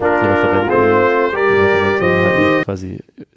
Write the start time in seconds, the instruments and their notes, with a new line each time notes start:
0.00 tuba A#3, trombone D4, horn F4, trumpet A#4
0.67 tuba A3, trombone C4, trumpet C5
1.32 tuba G3, trombone G4, horn A#4, trumpet D5
1.99 tuba F3, horn C5, trumpet D#5
2.35 tuba D#3